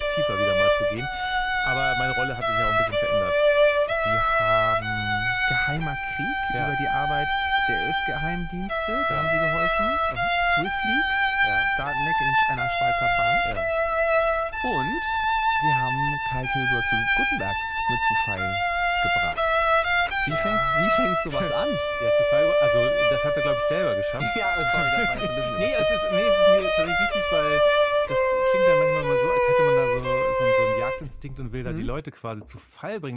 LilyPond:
\new Staff \with { instrumentName = "violin" } { \time 4/4 \tempo 4 = 62 d''4 fis''4. e''8 d''4 | e''4 fis''4 g''2~ | g''4 e''4. f''8 g''4~ | g''16 a''8. f''4 e''4 a''4~ |
a''4 g''4 a''4 f''4 | e''8 f''16 g''16 e''4 d''2~ | d''4 f''4 dis''4 d''8 dis''16 f''16 | d''4 c''4 b'4 c''4 | }